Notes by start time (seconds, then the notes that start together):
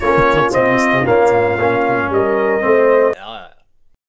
0.00 A#3 C#4 F4 C#5
0.51 C4 D#5
1.06 A#3 C#4 F5
1.57 A#3 C#4
2.09 G3 A#4 D#5
2.60 A3 C4 C5